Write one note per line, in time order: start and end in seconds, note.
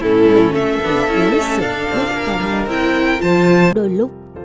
0.00 0.51 A2
0.00 0.83 C#4
0.00 0.53 E4
0.00 0.55 A4
0.51 0.78 A3
0.51 2.12 A4
0.51 1.60 E5
0.83 1.07 B3
0.83 1.09 D4
1.07 1.32 C#4
1.07 1.35 E4
1.32 1.58 A3
1.32 1.62 C#4
1.60 1.86 D4
1.60 2.68 D4
1.60 2.66 F5
1.90 2.11 C4
2.11 2.38 A#3
2.11 3.22 A#4
2.41 2.66 G3
2.66 3.19 C4
2.66 3.18 E4
2.66 3.21 G5
3.18 3.73 F3
3.18 3.72 F4
3.18 3.73 C5
3.18 3.73 A5